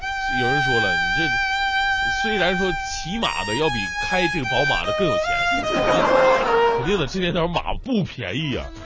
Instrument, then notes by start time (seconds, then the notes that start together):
violin
0.00 G5
3.21 A#5
3.61 G#5
4.43 G5
4.84 D#5
5.24 F5
5.63 D#5
6.05 C5
6.44 A#4